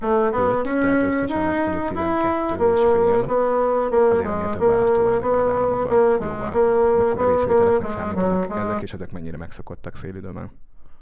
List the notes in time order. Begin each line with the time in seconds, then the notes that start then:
0.01 A3
0.32 B3
0.64 C#4
1.29 D#4
1.94 E4
2.58 A#3
3.27 B3
3.90 A#3
4.23 G#3
4.59 A#3
5.21 B3
5.89 A#3
6.19 G#3
6.52 A#3
7.16 B3
7.47 A#3
7.82 G#3
8.14 F#3
8.48 G#3